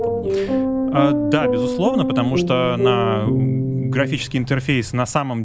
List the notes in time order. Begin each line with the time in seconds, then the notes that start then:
0.00 A#3
0.23 G3
0.47 C4
0.93 D4
1.40 B3
1.83 C4
2.32 F3
2.78 G3
3.25 C3